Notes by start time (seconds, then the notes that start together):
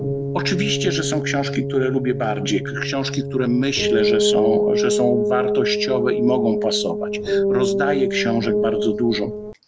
0.00 C#3
3.78 G#3
7.25 G3
8.42 G#3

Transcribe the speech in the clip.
oczywiście, że są książki, które lubię bardziej, książki, które myślę, że są, że są wartościowe i mogą pasować. Rozdaję książek bardzo dużo